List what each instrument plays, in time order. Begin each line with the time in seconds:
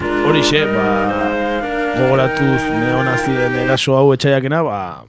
0.00 cello G#3 D4, clarinet F4, flute A#4
0.52 cello G3 D#4, clarinet A#4, flute D#5
1.08 cello G#3, clarinet C5, flute F5
1.60 cello A#3 D4, clarinet A#4
2.16 cello D#3 D#4, flute G5
2.97 cello F4
3.25 cello D#4 G4
3.52 clarinet C5